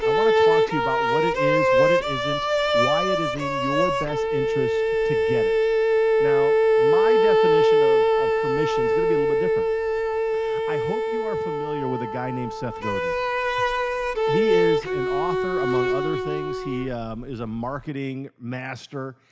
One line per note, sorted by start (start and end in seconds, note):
0.00 0.67 A4
0.69 1.34 A#4
1.34 2.01 C5
2.01 3.36 D5
3.39 4.06 C#5
4.07 12.81 A4
12.81 14.15 B4
14.15 14.82 A4
14.85 16.87 F#4